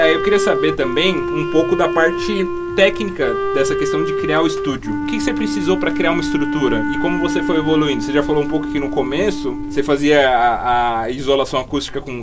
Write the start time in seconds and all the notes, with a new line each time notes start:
0.00 G4
0.79 F4
3.18 G4
4.81 D4